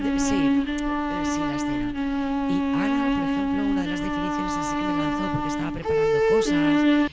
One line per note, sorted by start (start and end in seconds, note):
0.00 0.65 C#4
0.66 1.94 D4
1.94 3.85 C#4
3.85 5.78 D4
5.84 6.45 A4
6.45 7.08 D4